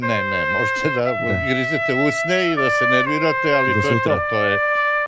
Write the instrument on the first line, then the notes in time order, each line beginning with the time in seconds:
trumpet
0.01 C5
1.04 E5
2.56 D5
3.06 C5
4.08 D5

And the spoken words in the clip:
ne, ne, možete da, da. grizete usne i da se nervirate, ali Do to sutra. je to, to je